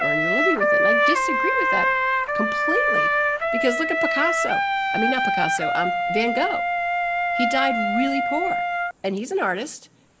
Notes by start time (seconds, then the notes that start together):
0.00 E5
0.59 D5
1.14 C5
2.27 D5
3.40 E5
4.48 G5
5.60 F5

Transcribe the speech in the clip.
earn your living with it? And I disagree with that completely because look at Picasso. I mean, not Picasso. Um, Van Gogh. He died really poor, and he's an artist